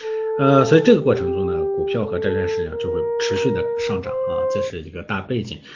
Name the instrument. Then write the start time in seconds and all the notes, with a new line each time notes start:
horn
0.00 A4
0.99 G4
2.02 A4
2.69 A#4
4.04 C5